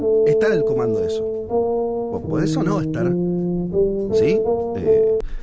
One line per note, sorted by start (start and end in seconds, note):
0.00 1.48 A3
1.49 2.23 A#3
2.23 2.97 D#3
2.97 3.71 F3
3.72 4.09 G3
4.09 4.44 A3
4.44 4.81 A#3
4.84 5.21 A3